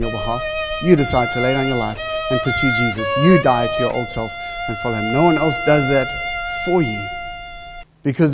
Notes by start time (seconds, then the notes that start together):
0.02 D#5
0.96 F5
1.97 D#5
2.44 F5
2.97 C#5
3.43 D#5
3.93 F5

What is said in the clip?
your behalf. You decide to lay down your life and pursue Jesus. You die to your old self and follow him. No one else does that for you because